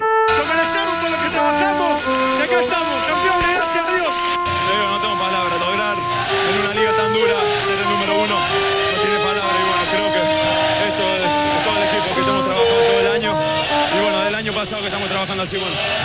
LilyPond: \new Staff \with { instrumentName = "trombone" } { \time 4/4 \tempo 4 = 134 a'4 e'2 d'4~ | d'8 c'4 b8 e'4 f'4 | e'4 f'2.~ | f'2 g'4 a'4 |
ais'8 gis'8 g'8 f'8 dis'8 f'8 g'4 | gis'4 f'4 dis'2~ | dis'4 d'4 dis'4 c'4 | ais4. dis'4 d'8 dis'4 | }